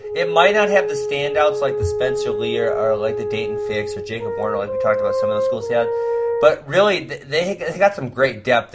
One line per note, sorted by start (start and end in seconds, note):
0.00 4.18 G#4
4.18 4.65 A#4
4.65 5.59 C5
5.59 6.53 A#4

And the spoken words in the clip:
It might not have the standouts like the Spencer Lear or, or like the Dayton Fix or Jacob Warner, like we talked about. Some of those schools had, but really they they got some great depth.